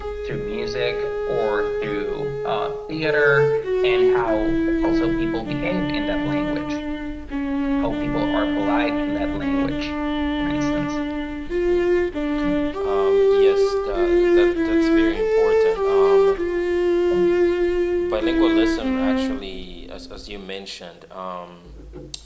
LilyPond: \new Staff \with { instrumentName = "viola" } { \time 4/4 \tempo 4 = 99 gis'1~ | gis'4 a'4 fis'4 e'4~ | e'4 d'2. | cis'4 d'2~ d'8 cis'8 |
d'2. f'4 | d'4 g'2 f'4 | e'4 a'4 g'4 f'4~ | f'2 e'4 c'4 | }